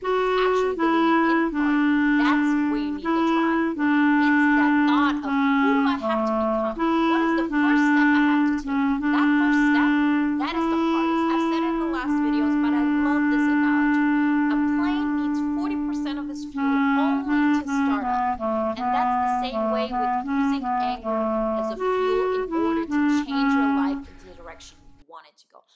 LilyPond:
\new Staff \with { instrumentName = "clarinet" } { \time 4/4 \tempo 4 = 80 fis'4 e'4 d'2 | e'4 d'2 cis'4 | a4 e'4 d'4. cis'8 | d'2 e'2 |
d'1~ | d'2 cis'4 d'8 cis'8 | b8 a8 b4 a8 b8 cis'8 b8 | a4 fis'4 e'8 d'8 cis'4 | }